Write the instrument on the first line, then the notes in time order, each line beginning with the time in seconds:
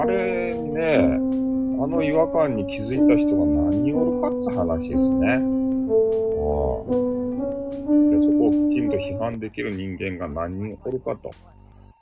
tuba
0.00 A#3
0.95 C4
1.94 C#4
2.96 D4
3.93 B3
4.92 C4
5.87 A3
6.88 B3
7.37 C#4
7.86 D4
8.84 C#4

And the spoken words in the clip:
あれにね、あの違和感に気づいた人が何人おるかって話ですね。ああ。で、そこをきちんと批判できる人間が何人おるかと。